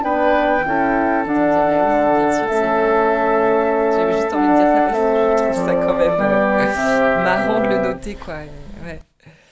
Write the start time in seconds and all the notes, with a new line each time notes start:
0.00 B3 D4 B4 G5
0.65 C#4 E4 A4
1.24 D4 F#5
1.89 D3
2.47 A3 C#4 E5
4.32 D4 F#5
4.91 A3 C4 E5
5.54 F3 D5
6.16 G3 B3 G4
6.74 C3 C4 E5
7.36 B3